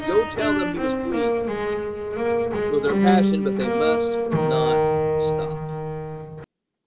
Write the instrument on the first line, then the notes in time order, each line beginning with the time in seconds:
double bass
0.00 D#4
0.40 D4
0.76 C4
1.12 A#3
1.47 G#3
2.16 A#3
2.53 G#3
2.90 G3
3.62 A#3
4.32 D#3